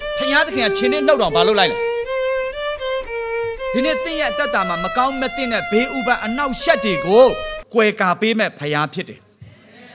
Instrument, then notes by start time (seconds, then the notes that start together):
violin
0.00 D5
0.49 G4
1.29 A4
1.55 A#4
2.05 C5
2.52 D5
2.78 C5
3.06 A#4
3.57 C5
4.09 D5
4.58 E5
5.08 F5
6.60 C#5
7.10 D#5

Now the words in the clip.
ဘုရားသခင်ကရှင်နဲ့နှုတ်တော်ဘာလုပ်လိုက်လဲဒီနေ့တင့်ရဲ့အသက်တာမှာမကောင်းမသိတဲ့ဘေးဥပအနောက်ရှက်တွေကိုကွယ်ကာပေးမဲ့ဖရားဖြစ်တယ်